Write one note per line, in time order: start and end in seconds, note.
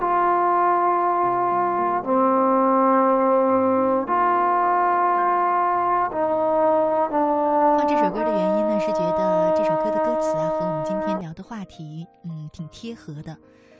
0.00 2.03 F4
2.03 4.07 C4
4.07 6.10 F4
6.12 7.10 D#4
7.10 8.12 D4
8.15 11.20 D#4